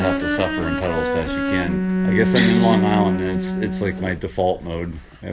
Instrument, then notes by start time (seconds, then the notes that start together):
cello
0.00 C#4
0.20 D4
0.42 D#4
0.63 C#4
0.85 B3
1.26 C#4
1.66 F#3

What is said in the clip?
have to suffer and pedal as fast as you can. I guess I'm in Long Island, and it's it's like my default mode. I